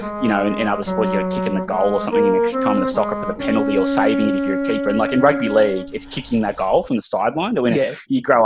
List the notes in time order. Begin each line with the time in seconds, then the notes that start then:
0.00 G#3
0.85 F#3
1.67 G#3
2.10 A#3
2.51 C4
2.93 G#3
3.37 C#4